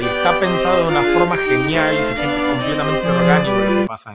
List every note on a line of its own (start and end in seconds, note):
0.00 0.43 B3
0.00 0.87 G4
0.00 0.42 D5
0.00 0.42 G5
0.42 0.86 C4
0.42 0.85 C5
0.42 0.85 D#5
0.86 1.27 D4
0.86 1.28 F4
0.86 1.06 A#4
0.86 1.30 F5
1.06 1.28 G#4
1.27 1.71 D#4
1.27 2.14 D#4
1.27 1.72 G4
1.27 1.73 G5
1.72 2.16 A3
1.72 2.15 C5
1.72 2.59 F5
2.15 2.59 B3
2.15 2.58 D4
2.15 2.79 D5
2.59 3.02 C4
2.59 2.81 D#4
2.59 3.02 D#5
2.79 3.02 G4
2.79 3.44 C5
3.02 3.44 F3
3.02 3.46 G#4
3.02 3.87 D5
3.44 3.87 G3
3.44 3.66 G4
3.44 3.87 B4
3.66 3.87 F4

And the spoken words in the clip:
Y está pensado de una forma genial y se siente completamente orgánico lo que pasa